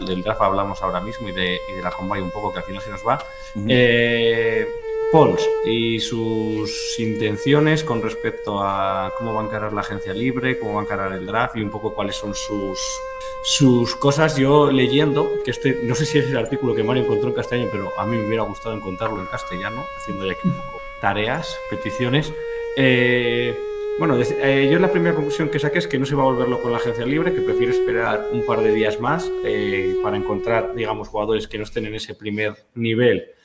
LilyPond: \new Staff \with { instrumentName = "viola" } { \time 4/4 \tempo 4 = 62 c''1 | ais'4 a'4 ais'2~ | ais'4 c''4 ais'2 | c''2. gis'4 |
ais'4 gis'4 c''4 cis''4~ | cis''2 c''4 ais'4 | gis'2. ais'4 | fis'4 gis'4 fis'2 | }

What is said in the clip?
Del draft hablamos ahora mismo y de, y de la combine un poco, que al final se nos va. Ujú. Eh, Pauls y sus intenciones con respecto a cómo va a encarar la agencia libre, cómo va a encarar el draft y un poco cuáles son sus, sus cosas. Yo leyendo, que este, no sé si es el artículo que Mario encontró en castellano, pero a mí me hubiera gustado encontrarlo en castellano, haciendo ya aquí un poco tareas, peticiones. Eh, bueno, eh, yo la primera conclusión que saqué es que no se va a volverlo con la agencia libre, que prefiere esperar un par de días más eh, para encontrar, digamos, jugadores que no estén en ese primer nivel,